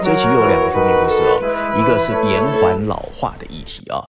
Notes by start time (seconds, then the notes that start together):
0.00 F#3 F#4 A#4 C#5
0.39 E3
0.72 D#3 B4
1.08 A4
1.39 G#3 E4 B4
1.76 E3
2.08 A3 C#5
2.45 A4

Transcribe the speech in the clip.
这一期又有两个封面故事哦，一个是延缓老化的议题哦。